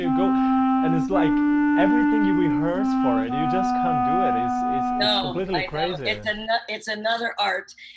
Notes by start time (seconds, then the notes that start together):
0.00 C4
1.09 D4
2.72 C4
3.25 B3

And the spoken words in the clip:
you go and it's like everything you rehearse for it you just can't do it it's it's, it's No, completely I know. crazy It's an, it's another art.